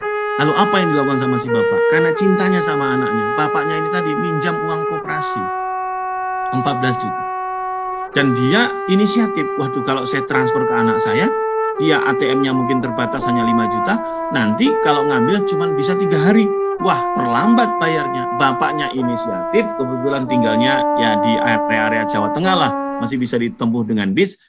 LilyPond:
\new Staff \with { instrumentName = "trombone" } { \time 4/4 \tempo 4 = 83 gis'2 ais'4 gis'4~ | gis'2. fis'4~ | fis'2.~ fis'16 g'8.~ | g'2~ g'16 a'4.~ a'16~ |
a'16 g'4 f'8 e'8 f'4 e'8.~ | e'16 a'4 g'2 f'8.~ | f'2~ f'16 e'4.~ e'16 | d'2. cis'4 | }